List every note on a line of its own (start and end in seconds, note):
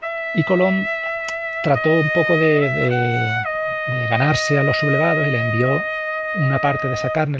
0.02 1.74 E5
1.74 2.60 D#5
2.60 2.89 E5
2.90 3.45 F#5
3.45 7.20 D#5